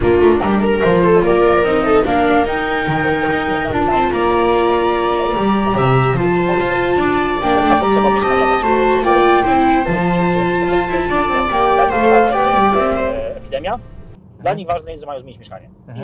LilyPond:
<<
  \new Staff \with { instrumentName = "flute" } { \time 4/4 \tempo 4 = 146 ais'2 c''4 d''4 | dis''4 f''4 g''2~ | g''4 a''4 ais''2~ | ais''2. a''4~ |
a''2 g''4 ais''4 | a''2 g''2 | a''1 | g''4 f''4 g''4 e''4 | }
  \new Staff \with { instrumentName = "viola" } { \time 4/4 f'4 g'8 ais'4 a'8 ais'4~ | ais'8 a'8 ais'2.~ | ais'4. c''8 d''2~ | d''2 e''4 c''4~ |
c''4 d''2. | dis''4 c''4 d''4 c''4~ | c''2. d''4~ | d''4 c''4 d''4. c''8 | }
  \new Staff \with { instrumentName = "viola" } { \time 4/4 d'2 f'2 | dis'4 d'4 dis'2~ | dis'4 f'2.~ | f'4 g'2 f'4~ |
f'2 d'4 g'4~ | g'4 fis'4 f'4 e'4 | f'1 | g'4 a'4 g'2 | }
  \new Staff \with { instrumentName = "double bass" } { \time 4/4 ais8 a8 g4 f4 ais4 | c'4 ais4 dis'4 dis4 | dis'4 d'8 c'8 ais2~ | ais4 g4 c4 f4 |
f'4 d'4 ais8 a8 g4 | c'4 a4 ais4 c'4 | f2 f'8 e'8 d'8 c'8 | ais4 a4 b8 g8 c'4 | }
>>